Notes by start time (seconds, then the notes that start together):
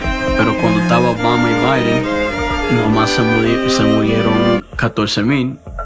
0.00 C4 D#4 C5 G5
0.57 F3 G#5
1.15 A#3 D4 A#4 F5
1.44 G#3
1.70 G3 D#4 D#5
2.03 G#3 C5 F5
2.30 A#3 D4 A#4
2.60 G#4
2.89 B3 G4 G5
3.44 C4 D#5
4.03 G3 B3 D5
4.32 F4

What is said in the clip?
Pero cuando estaba Obama y Biden, nomás se, muri- se murieron 14 mil